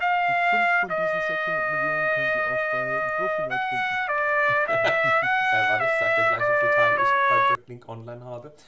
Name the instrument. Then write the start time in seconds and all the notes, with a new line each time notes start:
trumpet
0.00 F5
0.89 D#5
3.50 F#5
4.08 D5
4.67 E5
5.22 F#5
5.79 E5
6.39 D5
6.97 C#5